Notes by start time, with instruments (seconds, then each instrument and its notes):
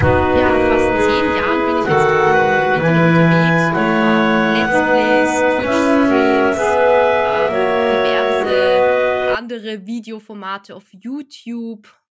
0.00 double bass B3, saxophone D#4, clarinet F#4 B4
0.47 double bass A#3
0.93 double bass G#3, clarinet G#4
1.43 saxophone E4
1.84 double bass D#3, saxophone F#4, clarinet A4 F#5
2.33 clarinet B4
2.80 double bass E3, saxophone E4, clarinet G#5
3.73 double bass A3, clarinet C#5 F#5
4.66 double bass B3, saxophone D#4, clarinet B4
5.62 double bass C#4, saxophone E4, clarinet E5
6.06 saxophone F#4, clarinet A#4
6.56 double bass B3, saxophone G#4, clarinet B4
7.48 double bass A#3, saxophone F#4, clarinet C#5
8.44 double bass B3, clarinet B4 D#5